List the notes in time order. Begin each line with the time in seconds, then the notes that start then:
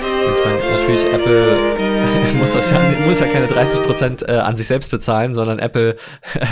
0.00 C4 G4 C5 D#5
0.30 A#3
0.60 A3 F4 F5
0.90 D#5
1.18 A#3 A#4 D5
1.46 G#3
1.74 G3 D#4 D#5
2.33 G#3 C5 F5
2.65 F3
2.92 A#3 D4 A#4
3.47 D#3 G4 D#5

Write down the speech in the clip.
und ich meine, natürlich, Apple muss das ja muss ja keine 30 Prozent äh, an sich selbst bezahlen, sondern Apple